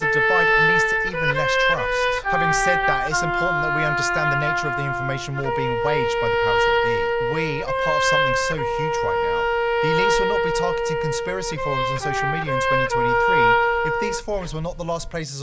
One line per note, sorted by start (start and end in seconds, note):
0.00 1.11 A4
1.13 1.34 B4
1.34 1.77 C5
1.77 2.21 B4
2.23 3.10 G4
3.10 5.43 F4
5.44 7.66 A#4
7.66 8.55 C5
8.56 11.56 A#4
11.56 12.00 C5
12.00 12.44 G4
12.46 12.89 C5
12.89 14.23 A#4